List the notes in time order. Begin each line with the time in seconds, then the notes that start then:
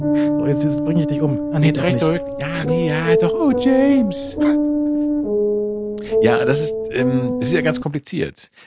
0.00 D4
1.76 C#4
2.65 B3
3.04 A3
3.50 B3
3.89 C#4
4.37 D4
5.23 G#3
6.09 A3
6.94 B3